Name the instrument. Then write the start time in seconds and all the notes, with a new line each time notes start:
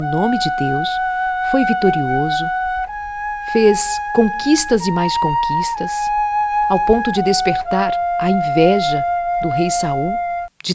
flute
0.00 F#5
2.86 G#5
4.79 A#5
5.74 G#5
7.15 F#5
7.64 F5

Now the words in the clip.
nome de Deus, foi vitorioso, fez conquistas e mais conquistas, ao ponto de despertar a inveja do rei Saul, de